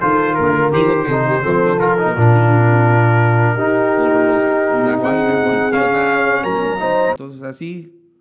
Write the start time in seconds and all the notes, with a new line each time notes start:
0.00 D#3 F4 A4 C5
0.34 D3 A#4
0.72 D#3 G4 C5
1.07 C3 D#4 A4
1.27 G4
1.42 F3 C4 A4
1.79 F4 A#4
1.98 D#4
2.13 A#2 D4 F4
3.54 D#4 G4
5.01 C4 G#4 F#5
5.72 C#4 F5
6.43 F#3 A#4 A#5
6.79 D#4 C5